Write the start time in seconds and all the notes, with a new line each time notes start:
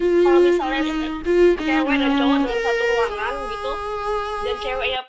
0.00 F4
0.60 D#4
1.25 F4
1.59 D#4
1.85 C#4
2.48 A#4
3.09 G#4